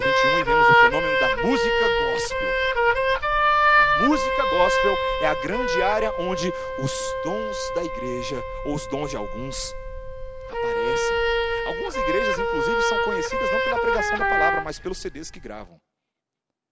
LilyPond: \new Staff \with { instrumentName = "oboe" } { \time 4/4 \tempo 4 = 131 c''4 ais'4 c''4 ais'4~ | ais'4 c''4 ais'8 c''8 d''4~ | d''4 c''2. | b'4 c''2.~ |
c''1~ | c''2. ais'4~ | ais'2 c''4 ais'4~ | ais'4 c''4 ais'8 gis'8 g'4 | }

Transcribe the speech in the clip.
21 e vemos o fenômeno da música gospel. A música gospel é a grande área onde os dons da igreja, ou os dons de alguns, aparecem. Algumas igrejas, inclusive, são conhecidas não pela pregação da palavra, mas pelos CDs que gravam.